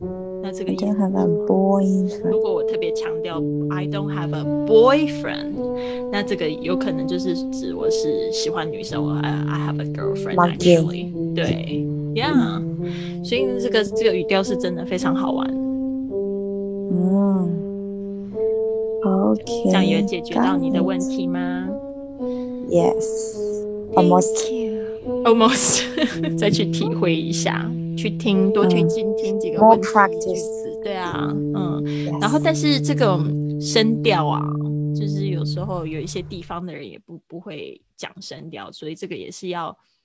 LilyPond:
\new Staff \with { instrumentName = "tuba" } { \time 4/4 \tempo 4 = 54 fis4 gis4 a4 d4 | d'4 b4 c'4 a4 | d4 g8 f8 e8 d8 e8 f8 | g8 a8 b8 c'4 g4.~ |
g8 a4 ais4 c'4 cis'8 | b8 a8 gis8 a4 b4 e8~ | e4. a2~ a8 | d1 | }